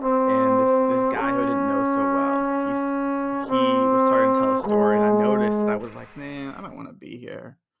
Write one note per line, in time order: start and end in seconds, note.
0.00 1.15 C4
1.19 3.47 C#4
3.47 4.63 C4
4.65 5.81 G#3